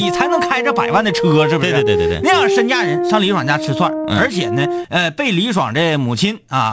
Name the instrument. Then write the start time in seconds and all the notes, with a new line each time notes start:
horn
0.00 F4
0.52 A#3
1.08 A#4
1.62 G#4
2.18 G4
2.68 F4
3.25 D#4
4.31 F4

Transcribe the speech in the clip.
你才能开着百万的车，是不是？对对对对对。那样身价人上李爽家吃串而且呢，呃，被李爽的母亲啊。